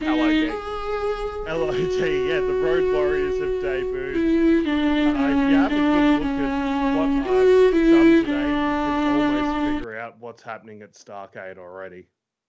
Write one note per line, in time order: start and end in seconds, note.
0.01 0.48 D#4
0.48 1.51 G#4
1.55 4.14 F#4
4.14 4.65 E4
4.65 5.15 D4
5.15 5.67 C#4
5.69 6.21 D4
6.21 7.24 C#4
7.25 7.72 F#4
7.72 8.24 E4
8.25 9.80 D4